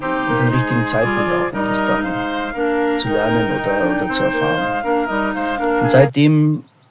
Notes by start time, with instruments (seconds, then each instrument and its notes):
0.00 bassoon C4, clarinet D#4, oboe G4, flute C5
0.27 bassoon A#3
0.49 bassoon G#3, oboe G#4
1.00 bassoon G3, clarinet F4, flute D5
1.25 bassoon F3
1.51 bassoon G3, clarinet D#4, oboe A#4, flute D#5
2.01 bassoon G#3, oboe C5, flute F5
2.53 bassoon A#3, clarinet D4, oboe A#4
3.03 bassoon D#3, clarinet D#4, flute G5
3.56 bassoon D#4
3.80 bassoon D4
4.08 bassoon C4, oboe C5
4.32 bassoon A#3
4.55 bassoon G#3, flute F5
4.82 bassoon A#3, clarinet D4, oboe A#4
5.06 bassoon G3, clarinet D#4, flute D#5
5.33 bassoon G#3, oboe C5, flute F5
5.56 bassoon A#3, clarinet D4, oboe A#4
5.82 oboe G#4